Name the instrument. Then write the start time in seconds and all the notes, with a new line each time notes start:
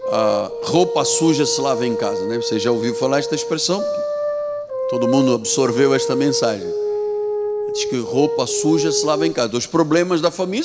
horn
0.00 C5
0.48 A#4
3.75 D5
4.68 C5
5.41 A#4
6.57 G#4
7.99 A#4
8.45 G#4
9.11 G4